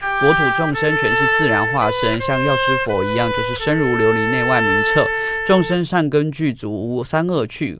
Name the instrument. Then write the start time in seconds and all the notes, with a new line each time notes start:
oboe
0.01 G4
0.73 A4
1.80 B4
2.19 C5
2.88 B4
3.59 A4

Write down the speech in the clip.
国土众生全是自然化身，像药师佛一样，就是身如琉璃，内外明澈。众生善根具足，无三恶趣。